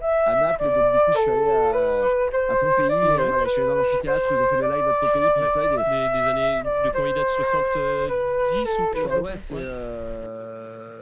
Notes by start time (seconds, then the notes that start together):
0.00 E5
0.58 D5
1.15 A4
1.72 B4
2.32 C5
2.89 D5
3.18 C5
3.45 B4
4.06 C5
4.61 D5
5.77 E5
6.64 D5
6.93 C5
8.08 B4
8.64 A4
8.93 B4
9.09 C5